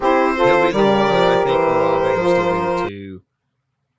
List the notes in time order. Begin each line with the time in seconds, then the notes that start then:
0.00 C4 E4 G4 C5
0.35 F4 A4
0.72 G3 G4 A#4 D5
1.09 F3
1.46 E3 C5
2.15 F3 F4